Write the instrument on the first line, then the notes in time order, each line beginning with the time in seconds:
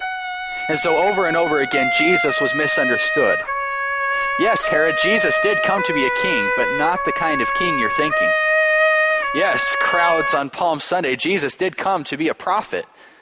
trumpet
0.00 F#5
1.72 F5
2.28 D#5
3.46 C#5
4.62 D#5
5.76 B4
6.94 C#5
8.09 D#5
9.22 C#5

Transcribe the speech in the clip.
And so, over and over again, Jesus was misunderstood. Yes, Herod, Jesus did come to be a king, but not the kind of king you're thinking. Yes, crowds on Palm Sunday, Jesus did come to be a prophet,